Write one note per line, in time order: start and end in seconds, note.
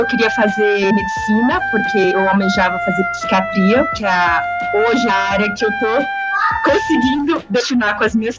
0.00 0.80 G5
0.80 1.59 A5
1.59 2.39 G5
2.40 3.20 F5
3.20 4.00 E5
4.03 5.59 F5
5.59 6.39 G5
6.40 7.20 A5